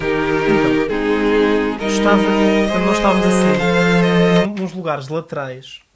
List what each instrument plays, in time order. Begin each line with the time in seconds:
0.00 cello D#3, viola D#4, violin G4 A#4
0.88 cello G#3, viola C4, violin D#4 G#4
1.78 cello G3, viola D#4, violin A#4 D#5
2.67 cello G#3, viola G#4, violin C5
3.12 cello F#3
3.57 cello F3, viola A4, violin F5
4.01 violin D#5